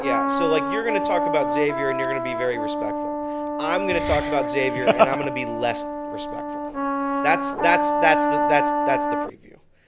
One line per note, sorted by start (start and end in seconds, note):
0.00 0.84 C#4
0.84 1.67 D4
1.67 2.51 E4
2.51 6.73 D4
6.73 7.57 C#4
7.59 9.28 D4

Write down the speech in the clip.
Yeah. So, like, you're going to talk about Xavier and you're going to be very respectful. I'm going to talk about Xavier and I'm going to be less respectful. That's that's that's the that's that's the preview.